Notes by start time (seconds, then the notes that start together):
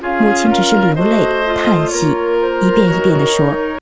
0.00 C#4 F4 G#4 F5
0.50 A#4
0.94 A3 F#4 C5 D#5
1.45 F4
1.89 A#3 A#4 C#5
2.41 C5
2.83 D#3 F#4 C#5
3.32 D#4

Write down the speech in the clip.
母亲只是流泪叹息，一遍一遍地说